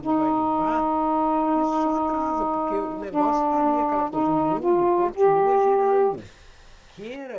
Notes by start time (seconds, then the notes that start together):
0.00 D#4
3.09 D4
4.10 D#4
4.59 F4
5.14 G4